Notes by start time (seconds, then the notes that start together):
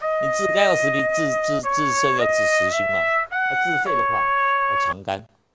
0.00 D#5
1.63 C#5
2.18 D#5
2.70 E5
3.31 F#5
3.85 C#5